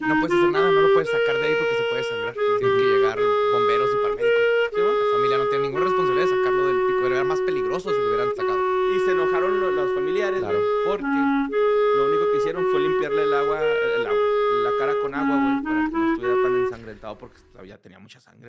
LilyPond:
\new Staff \with { instrumentName = "clarinet" } { \time 4/4 \tempo 4 = 115 dis'8 f'8 g'4 ais'2~ | ais'8 gis'8 g'4 gis'2 | ais'4 gis'2 fis'4~ | fis'2. gis'4 |
fis'1 | gis'4 cis'4 gis'2 | fis'4 gis'4 ais'4 gis'4~ | gis'4 cis'4 dis'8 e'8 fis'4 | }